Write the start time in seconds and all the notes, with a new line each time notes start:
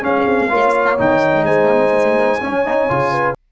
0.00 C#4 G#4 F5
0.26 C4
0.49 A#3 F4 C#5
0.97 D#3 D#4 G5
1.43 G#3 C5 G#5
2.40 C#4 C#5
2.65 D#4
2.88 C#3 F4
3.11 B4